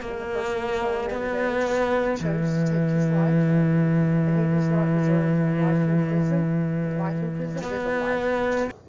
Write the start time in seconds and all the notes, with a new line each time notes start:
0.00 A#3
1.10 B3
2.20 E3
7.61 B3